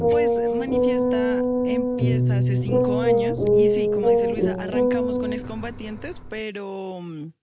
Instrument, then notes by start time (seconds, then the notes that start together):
tuba
0.00 A#3
0.70 B3
1.99 B2
2.71 B3
3.03 A#3
3.39 G#3
4.02 A#3
4.39 F#3
4.72 B3